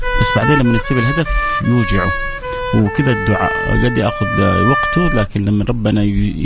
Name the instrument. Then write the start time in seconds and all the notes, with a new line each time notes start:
oboe
0.02 B4
0.40 A4
0.64 B4
0.82 C#5
1.24 D5
1.63 C#5
2.41 B4
2.84 A4
4.07 D5